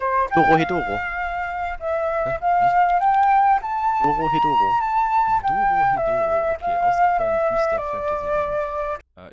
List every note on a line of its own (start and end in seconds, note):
0.00 0.29 C5
0.30 0.58 G5
0.58 1.78 F5
1.79 2.39 E5
2.40 2.99 F5
2.99 3.59 G5
3.62 4.21 A5
4.21 4.81 A#5
4.81 5.41 A5
5.42 5.96 G5
5.96 6.56 E5
6.61 7.18 F5
7.18 7.77 E5
7.77 8.97 D5